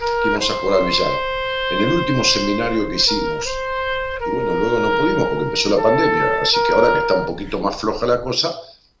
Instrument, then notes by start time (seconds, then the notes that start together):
oboe
0.00 A#4
0.40 C5
3.07 A#4
3.45 C5
4.20 A#4
5.76 A4
6.52 A#4